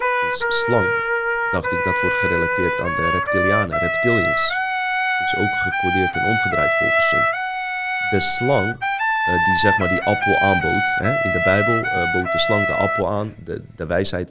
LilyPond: \new Staff \with { instrumentName = "trumpet" } { \time 4/4 \tempo 4 = 147 b'4 ais'2. | b'2. cis''4 | d''4 e''2 fis''4~ | fis''2 g''4 fis''4 |
e''2 fis''2~ | fis''4. g''8 a''2 | e''8 fis''8 g''4 fis''4 e''4~ | e''4 fis''4 e''2 | }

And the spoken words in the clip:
is slang. Dacht ik dat wordt gerelateerd aan de reptilianen, reptilians. Is ook gecodeerd en omgedraaid volgens hun. De slang, uh, die zeg maar die appel aanbood, hè, in de Bijbel uh, bood de slang de appel aan, de, de wijsheid